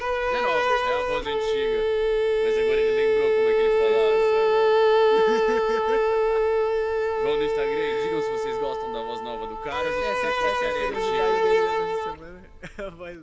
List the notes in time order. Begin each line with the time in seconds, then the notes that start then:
0.00 B4
1.24 A4
9.70 B4
10.94 A4